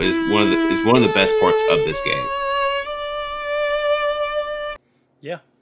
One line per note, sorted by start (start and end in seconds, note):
0.03 0.93 E4
0.93 1.88 A4
1.90 2.85 C#5
2.85 4.75 D5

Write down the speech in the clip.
Is one of the is one of the best parts of this game. Yeah,